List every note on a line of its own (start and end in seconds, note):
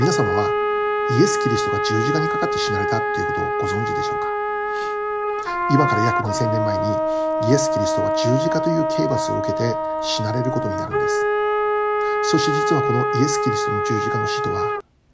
0.00 5.45 G#4
5.45 6.23 F4
6.26 10.91 D#4
10.91 14.80 G#4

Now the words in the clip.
皆様はイエス・キリストが十字架にかかって死なれたということをご存知でしょうか？今から約2000年前に イエス・キリストは十字架という刑罰を受けて死なれることになるんです。そして実はこのイエス・キリストの十字架の死とは